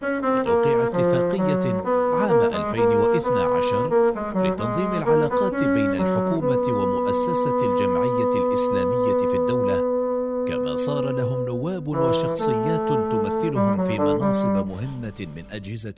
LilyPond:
\new Staff \with { instrumentName = "bassoon" } { \time 4/4 \tempo 4 = 131 cis'8 c'8 ais4 f4 fis4 | b4 ais8 gis8 ais4 b4~ | b8 ais8 gis8 fis8 gis4 ais8 b8 | cis'4 fis4 b2~ |
b1~ | b1~ | b2 e4 a4~ | a4. g8 fis8 d8 g4 | }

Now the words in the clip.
وتوقيع اتفاقية عام 2012 لتنظيم العلاقات بين الحكومة ومؤسسة الجمعية الإسلامية في الدولة كما صار لهم نواب وشخصيات تمثلهم في مناصب مهمة من أجهزة